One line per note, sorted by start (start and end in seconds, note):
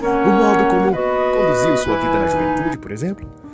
0.00 0.91 A#3
0.00 0.91 C#4
0.00 0.91 C#5
0.00 0.92 F#5
0.91 1.85 B3
0.91 1.84 F#4
0.91 2.73 B4
0.91 1.83 D#5
1.84 2.74 E3
1.84 2.30 E4
1.84 2.74 G#5
2.30 2.74 D#4